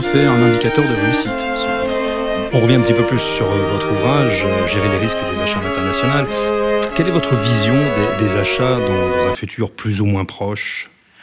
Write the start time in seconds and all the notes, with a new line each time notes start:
0.00 D4 F4 A#4 F5
0.61 D#4 G5
0.95 D4
1.23 A3 C4 C5 F5
1.87 D#5
2.49 A#3 F4 A#4 D5
3.13 D#3 G4 D#5
4.38 G#3 G#4 C5
4.67 A#3 C#5
4.99 C4 D#5
5.34 G#3
5.60 C#4 C#5 E5
6.26 G#3 C5 D#5
6.90 C#4 C#5 E5
7.82 B3
8.14 A#3 F#4
8.75 B3 B4 D#5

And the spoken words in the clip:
C'est un indicateur de réussite, si vous voulez. On revient un petit peu plus sur votre ouvrage, Gérer les risques des achats à l'international. Quelle est votre vision des, achats dans, un futur plus ou moins proche?